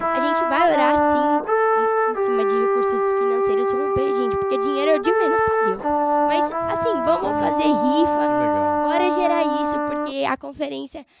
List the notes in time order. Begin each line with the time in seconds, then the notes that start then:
0.00 E4
0.71 D4
1.47 A4
2.14 G4
5.03 A4
5.82 D4
6.50 E4
7.24 D4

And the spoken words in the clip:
A gente vai orar sim em, em cima de recursos financeiros romper, gente, porque dinheiro é o de menos pra Deus. Mas, assim, vamos Exatamente. fazer rifa. Que legal. Bora gerar isso, porque a conferência,